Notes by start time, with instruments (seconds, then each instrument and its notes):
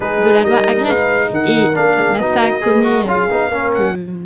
0.00 tuba G#3, trombone D#4, horn G#4, trumpet B4
0.43 tuba G3, horn A#4, trumpet D#5
0.83 tuba G#3, horn B4, trumpet F5
1.31 tuba D#3, horn A#4, trumpet F#5
1.73 tuba A#3, trombone D4, trumpet F5
1.96 horn G#4
2.18 tuba B3, trombone D#4, horn F#4, trumpet D#5
2.39 tuba A#3
2.60 tuba G#3, trombone G#4, horn B4
2.83 trombone F#4, horn A#4
3.04 tuba C#4, trombone F4, horn G#4, trumpet F5
3.30 tuba B3, trombone D#4
3.48 tuba A#3, trombone C#4, horn A#4
3.74 trumpet F#5